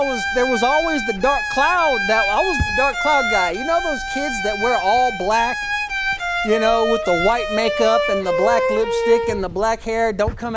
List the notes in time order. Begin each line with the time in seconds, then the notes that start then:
0.00 G5
1.20 G#5
1.77 G5
2.35 G#5
2.93 F5
3.53 G5
5.30 G#5
5.89 G5
6.19 F5
6.48 D#5
7.05 F5
7.35 D#5
7.64 D5
8.24 C5
8.81 A#4